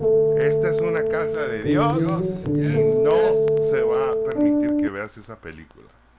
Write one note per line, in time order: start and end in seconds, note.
0.00 1.62 A3
1.65 1.91 D3
1.91 2.17 E3
2.17 2.44 F#3
2.45 2.72 D3
2.73 4.35 A3
4.35 4.88 D4